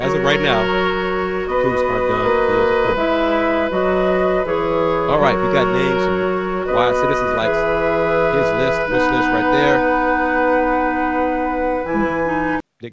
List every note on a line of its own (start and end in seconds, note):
0.00 1.46 F#3
0.00 2.96 F#4
0.00 1.49 A#4
0.00 1.47 C#5
1.46 2.20 B3
1.46 5.20 B4
1.46 2.95 D#5
2.23 2.95 A#3
2.95 3.69 G#3
2.95 3.70 E4
2.95 3.70 E5
3.70 4.44 F#3
3.70 4.44 F#4
3.70 4.45 D#5
4.44 5.18 E3
4.44 5.18 G#4
4.44 6.66 C#5
5.18 6.66 F#3
5.18 7.40 F#4
5.18 6.66 A#4
6.66 7.40 B3
6.66 12.58 B4
6.66 7.40 D#5
7.40 8.87 E3
7.40 8.87 G#4
7.40 8.89 E5
8.87 11.84 B3
8.87 11.83 D#4
8.87 11.85 F#5
11.83 12.59 E3
11.83 12.21 E4
11.83 12.59 G#5
12.24 12.60 D#4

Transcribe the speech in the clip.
as of right now, the Cougs are done via the portal. All right, we got names. Some wise citizens likes his list, wish list right there. Hmm. Dick